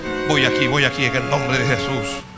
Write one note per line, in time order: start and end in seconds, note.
0.00 0.73 D#4
0.00 0.75 F#4
0.00 0.74 C5
0.00 0.75 F#5
0.76 2.20 C#4
0.76 2.20 G#4
0.76 2.20 C#5
0.76 2.20 F5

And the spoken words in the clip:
Voy aquí, voy aquí, en el nombre de Jesús.